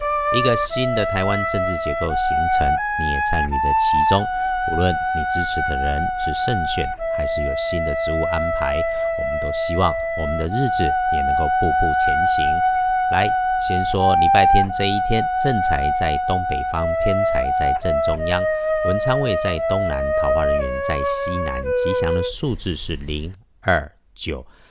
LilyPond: \new Staff \with { instrumentName = "flute" } { \time 4/4 \tempo 4 = 86 d''4 e''2 fis''4 | gis''4 a''4 fis''2~ | fis''2 e''2~ | e''2. fis''4~ |
fis''1 | g''4 fis''2. | e''4 fis''8 e''8 dis''2 | e''8 dis''4 cis''4. b'4 | }